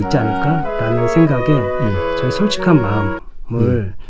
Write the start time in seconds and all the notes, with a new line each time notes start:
0.00 F#3 C#4 A#4 F#5
0.61 G#3 G#4 B4 E5
0.95 A#3 C#5
1.25 B3 F#4 D#5
1.61 B4
1.90 E3 G#4 C#5
2.52 F#3 F#4 A#4
2.88 E4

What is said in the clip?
있지 않을까라는 생각에 음. 저의 솔직한 마음을